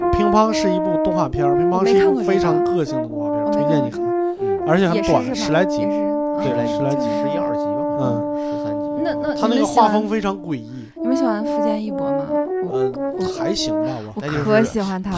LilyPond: \new Staff \with { instrumentName = "horn" } { \time 4/4 \tempo 4 = 137 f'4 dis'2 f'4 | g'4 f'4. dis'8 d'4~ | d'4 f'4 g'8 f'8 e'4 | d'1~ |
d'1~ | d'1~ | d'4 e'4 d'4 cis'4 | d'8 fis'8 g'8 cis'8 fis'8 e'8 dis'4 | }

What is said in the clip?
乒乓是一部动画片儿，乒乓是一部非常个个性的动画片儿，推荐你看，嗯，而且很短，也是十来集也。是对啊十来集十一二集吧，好嗯像是十三集。那那他那个画风非常诡异，你们喜欢福建一博吗？我呃，我还行吧，我可喜欢他了。